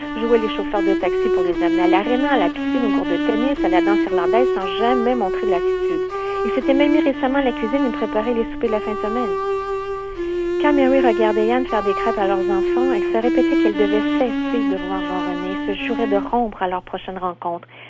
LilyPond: \new Staff \with { instrumentName = "viola" } { \time 4/4 \tempo 4 = 118 d'4. e'8 fis'4 e'4 | d'4 cis'4 d'4 e'4 | fis'4 g'4 fis'2 | g'4 e'4 d'2~ |
d'4 g'2. | f'2. g'4 | f'2 e'4 d'4 | cis'4 d'2 cis'4 | }